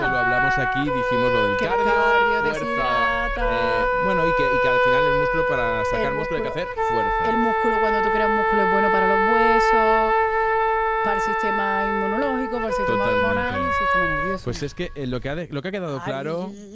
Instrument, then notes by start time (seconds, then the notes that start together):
oboe
0.00 F#4
0.86 B4
1.69 A#4
2.55 C#5
3.39 B4
6.76 A4
12.68 B4
13.52 C#5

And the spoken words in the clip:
Eso lo hablamos aquí, dijimos lo del Que el cardio, cardio fuerza. deshidrata. eh, bueno, y que, y que al final el músculo, para sacar El músculo, hay que músculo- hacer fuerza. El músculo, cuando tú creas músculo, es bueno para los huesos, para el sistema inmunológico, para el sistema Totalmente. hormonal y el sistema nervioso. Pues es que eh, lo que ha, de- lo que ha quedado Ay, claro,